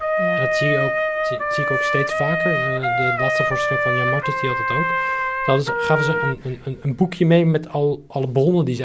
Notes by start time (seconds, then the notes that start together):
0.00 D#5
1.39 D5
2.08 D#5
2.82 F5
3.17 D#5
3.50 D5
4.22 C5
5.66 A#4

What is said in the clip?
Ja. En dat zie, je ook, zie, zie ik ook steeds vaker. Eh, de laatste voorstelling van Jan Martens, die had het ook. Dan gaven ze een, een, een, een boekje mee met al, alle bronnen die ze